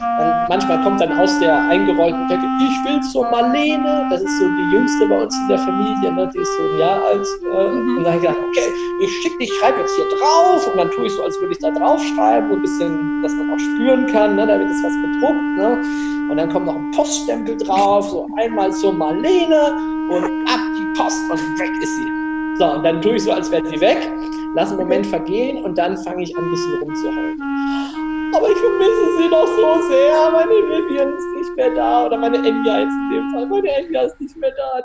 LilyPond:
\new Staff \with { instrumentName = "clarinet" } { \time 4/4 \tempo 4 = 57 ais8 c'8 d'4 c'4 ais8 c'8 | d'4 c'4 g'4 f'4~ | f'4 g'2 d'4~ | d'1~ |
d'4. dis'2~ dis'8~ | dis'1~ | dis'4 f'8 dis'8 cis'8 dis'8 f'4~ | f'2 dis'8 cis'4. | }